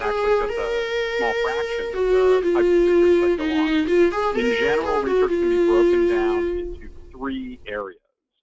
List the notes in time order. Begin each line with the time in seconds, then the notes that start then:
0.00 G#4
0.49 A#4
1.93 F#4
2.42 F4
3.38 D#4
3.87 F4
4.12 G#4
4.35 A#4
4.84 G#4
5.06 F#4
5.28 F4